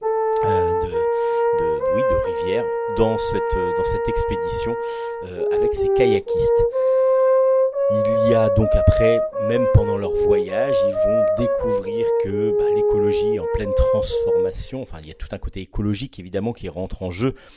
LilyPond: \new Staff \with { instrumentName = "horn" } { \time 4/4 \tempo 4 = 132 a'2 ais'2 | c''4 ais'2.~ | ais'2.~ ais'8. gis'16~ | gis'8. g'4 ais'4 c''4~ c''16~ |
c''4 cis''2 dis''4~ | dis''8 cis''8 c''8 ais'8 gis'4 cis''4 | dis''4 cis''8 b'8 ais'4 gis'4~ | gis'4. ais'8 c''4 ais'4 | }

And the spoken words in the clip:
euh, de, rivière dans cette cette expédition euh, avec ces kayakistes. Il y a donc après, même pendant leur voyage, ils vont découvrir que bah, l'écologie est en pleine transformation. Enfin, il y a tout un côté écologique évidemment qui rentre en jeu.